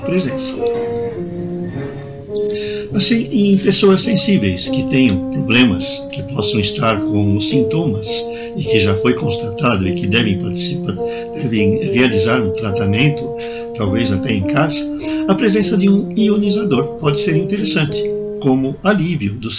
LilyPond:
\new Staff \with { instrumentName = "tuba" } { \time 4/4 \tempo 4 = 104 cis'8 c'8 ais4 f4 cis4 | gis4 cis2 cis'4 | c'2 cis'4 gis4 | dis'4 a4 ais4 a4 |
ais4 f2 ais4 | a8 g8 a4 ais2 | c'4 d'4 dis'4 f4 | g8 gis8 ais8 gis8 g8 dis8 gis4 | }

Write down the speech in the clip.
presença. Assim, em pessoas sensíveis que tenham problemas, que possam estar com os sintomas e que já foi constatado e que devem participar, devem realizar um tratamento, talvez até em casa, a presença de um ionizador pode ser interessante como alívio dos